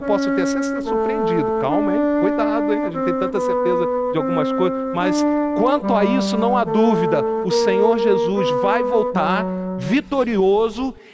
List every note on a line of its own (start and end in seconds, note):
0.00 0.83 C#4
0.84 1.67 A3
1.67 2.92 D4
2.92 3.32 C4
3.32 4.15 B3
4.15 4.98 C4
4.98 5.81 D4
5.81 6.64 G3
6.64 7.47 A3
7.48 8.31 A#3
8.33 9.12 B3
9.12 9.96 F#3